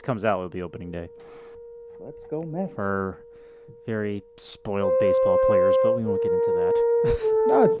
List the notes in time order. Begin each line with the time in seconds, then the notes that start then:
0.00 A#4
4.79 C5
6.05 A#4
7.20 A4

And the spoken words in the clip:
comes out, it'll be opening day Let's go Mets. for very spoiled baseball players, but we won't get into that. No, it's